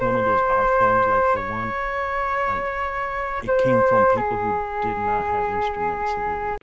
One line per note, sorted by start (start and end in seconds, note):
0.00 1.35 C5
1.35 3.42 C#5
3.47 4.16 C5
4.16 6.57 G#4